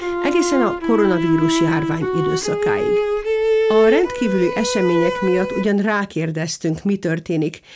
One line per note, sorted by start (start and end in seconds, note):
0.00 0.80 F4
0.80 2.00 E4
2.00 2.41 F#4
2.43 3.24 G#4
3.24 4.03 A4
4.03 5.65 B4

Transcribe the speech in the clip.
egészen a koronavírus járvány időszakáig. A rendkívüli események miatt ugyan rákérdeztünk, mi történik,